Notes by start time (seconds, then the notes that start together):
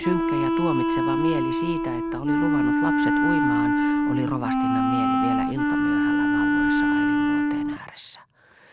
0.00 E4
2.21 D4
4.41 C4
5.54 D4